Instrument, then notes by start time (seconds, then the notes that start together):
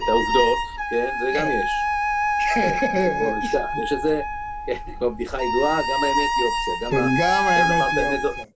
violin
0.00 A#5
0.77 G#5
5.38 A#5
6.92 G#5